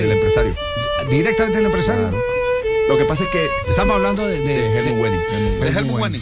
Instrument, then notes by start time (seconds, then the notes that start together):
violin
0.00 A4
0.56 D5
1.07 A4
2.11 B4
2.62 A4
3.15 C#5
3.64 B4
4.18 A4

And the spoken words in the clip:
del empresario. Directamente del empresario. Claro. Lo que pasa es que Estamos hablando de... de Helmut Wenning. De Helmut Wenning.